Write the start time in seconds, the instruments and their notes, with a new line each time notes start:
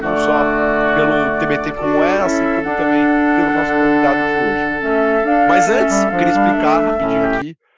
0.00 bassoon D3, clarinet A3, oboe F#4, flute D5
1.76 bassoon D4, clarinet F#4, oboe A4
2.19 bassoon C#4, clarinet E4, flute E5
2.63 clarinet D4, bassoon D4, flute F#5
3.52 bassoon D3
4.78 bassoon A3, clarinet C#4, flute E5
5.23 bassoon D4, clarinet D4, flute F5
5.64 bassoon A3, clarinet C#4, flute E5
5.89 bassoon G3
6.10 bassoon F3, clarinet D4, flute F5
6.34 bassoon G3
6.53 bassoon A3, flute E5
6.96 bassoon A2, clarinet C#4
7.21 oboe G4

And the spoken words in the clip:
Não só pelo TBT como é, assim como também pelo nosso convidado de hoje. Mas antes, eu queria explicar rapidinho aqui